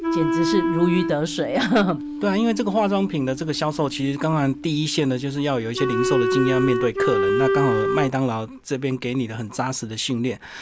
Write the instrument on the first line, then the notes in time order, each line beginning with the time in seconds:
clarinet
0.00 E4
1.15 D4
5.75 F#4
6.95 G4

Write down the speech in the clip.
简直是如鱼得水啊！对啊，因为这个化妆品的这个销售，其实刚刚第一线的就是要有一些零售的经验，要面对客人。那刚好麦当劳这边给你的很扎实的训练。